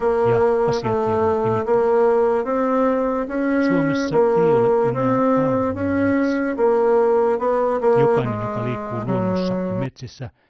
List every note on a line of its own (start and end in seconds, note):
0.00 0.81 A#3
0.83 1.65 A3
1.65 2.44 A#3
2.44 3.27 C4
3.28 4.10 C#4
4.12 4.93 A#3
4.93 5.74 C4
5.74 6.56 C#4
6.56 7.38 A#3
7.38 7.79 B3
7.80 8.22 A#3
8.23 9.06 G#3
9.06 9.86 F#3